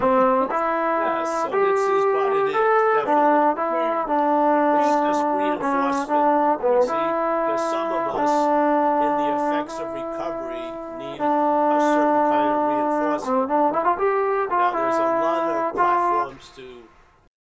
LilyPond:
\new Staff \with { instrumentName = "trombone" } { \time 4/4 \tempo 4 = 118 c'4 e'2 g'4~ | g'4 a'4 d'4 e'4 | d'2. cis'4 | d'4 b8 e'2~ e'8 |
d'2. e'4~ | e'2 d'2~ | d'2 c'8 d'8 e'16 f'16 g'8~ | g'8 f'8 e'2 f'4 | }